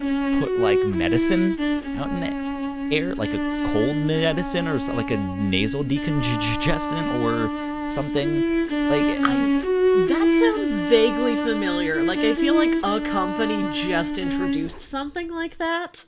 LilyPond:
\new Staff \with { instrumentName = "viola" } { \time 4/4 \tempo 4 = 131 cis'4 fis'4 e'4. d'8 | cis'2. d'4~ | d'4 cis'2.~ | cis'4 d'2.~ |
d'2 e'4 d'4 | cis'4 fis'4 e'4 d'4~ | d'2 e'8 d'8 e'4 | d'2. cis'4 | }